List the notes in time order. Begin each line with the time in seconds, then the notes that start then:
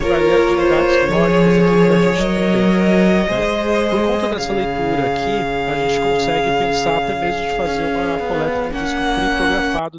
0.00 A#3 F4 A#4 C#5
0.57 C5
1.07 F3 G#4 C#5
2.16 F#3 A#4 D#5
3.27 G#3 G#4 C5
4.34 C#3 C#5 F5
7.65 C#4
8.19 B3
8.70 A#3 C#4 F#5